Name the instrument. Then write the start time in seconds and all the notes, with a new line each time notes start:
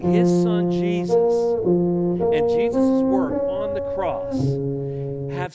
tuba
0.02 F3
1.08 A#3
1.64 F3
2.20 A#3
2.72 C4
3.29 C#4
4.39 C#3